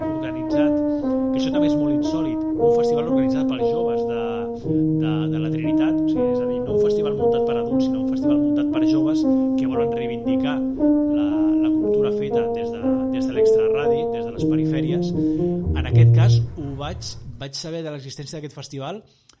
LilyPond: \new Staff \with { instrumentName = "tuba" } { \time 4/4 \tempo 4 = 117 dis'4 d'4 c'4 d'4 | dis'4 ais4 c'4 ais4~ | ais4 dis2 dis'4 | b4 gis4 ais4 c'4 |
d'4 dis'4 c'4 ais4 | c'4 d'4 dis'4 gis4 | ais4 c'4 a4 ais4 | dis4 f8 dis8 f8 dis,8 ais,4 | }